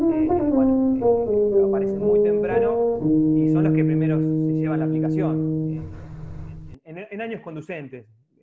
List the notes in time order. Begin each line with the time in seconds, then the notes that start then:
0.00 E4
0.11 D#4
0.28 F4
0.39 D4
0.51 C4
1.01 A#3
1.26 G#3
1.50 G3
2.00 G#3
2.50 A#3
3.00 D#3